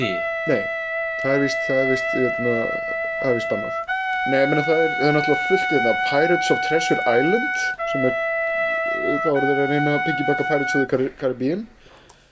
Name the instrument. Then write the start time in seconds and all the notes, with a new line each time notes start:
trumpet
0.00 E5
3.87 F#5
7.78 E5
9.34 F#5